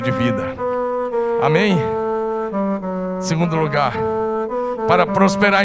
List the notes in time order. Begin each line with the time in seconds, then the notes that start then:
0.00 C4
0.57 B3
1.10 A#3
1.68 A3
2.51 G3
2.80 F#3
3.39 G#3
3.92 A3
4.48 B3
4.76 A3
5.05 G3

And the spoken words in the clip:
de vida. Amém? Segundo lugar, para prosperar